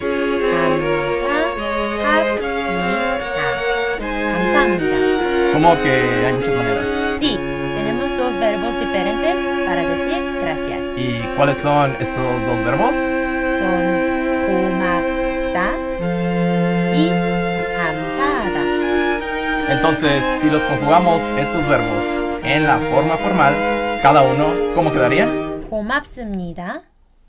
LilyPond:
<<
  \new Staff \with { instrumentName = "violin" } { \time 4/4 \tempo 4 = 75 cis''2 dis''4 f''4 | fis''4 gis''4 fis''2 | f''8 fis''8 gis''2.~ | gis''2 g''2~ |
g''1 | f''2. ais''8 gis''8 | g''4 gis''8 g''8 f''2 | g''8 f''2~ f''8 dis''4 | }
  \new Staff \with { instrumentName = "violin" } { \time 4/4 gis'4 ais'8 cis''4 c''8 cis''4~ | cis''4 c''4 ais'4 gis'4~ | gis'4 cis''2.~ | cis''2. c''4~ |
c''1~ | c''2. ais'4~ | ais'4 c''2 f'4 | ais'4 b'4 ais'8 gis'8 g'4 | }
  \new Staff \with { instrumentName = "viola" } { \time 4/4 f'2 gis'2 | ais'4 dis'8 f'8 fis'8 f'8 dis'4 | cis'8 dis'8 f'2.~ | f'2. e'4~ |
e'1 | a'2~ a'8 g'8 f'4 | dis'2. d'4 | dis'2 d'4 dis'4 | }
  \new Staff \with { instrumentName = "cello" } { \time 4/4 cis'8 c'8 ais4 gis4 cis'8 c'8 | ais4 gis4 dis'8 cis'8 c'4 | cis'4 cis4 cis'2~ | cis'2 c'8 ais8 c'4~ |
c'1 | f2 f'8 dis'8 d'4 | dis'8 d'8 c'8 ais8 gis4 ais4 | dis4 gis4 ais4 dis4 | }
>>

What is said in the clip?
감사합니다. 감사합니다. Como que hay muchas maneras. Sí, tenemos dos verbos diferentes para decir gracias. ¿Y cuáles son estos dos verbos? Son 고맙다 y 감사하다. Entonces, si los conjugamos estos verbos en la forma formal, cada uno, ¿cómo quedarían? 고맙습니다